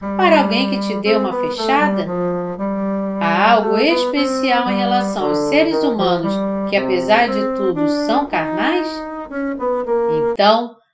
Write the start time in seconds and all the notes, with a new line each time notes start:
0.01 G3
1.04 C4
1.29 B3
1.57 A3
1.79 G3
2.05 F3
2.57 G3
3.59 A3
3.87 B3
4.15 C4
4.65 G3
5.19 D3
5.69 D#3
5.97 F3
6.22 G3
6.73 C3
7.26 C4
7.74 D4
8.31 D#4
9.29 C#4
9.59 B3
9.85 A#3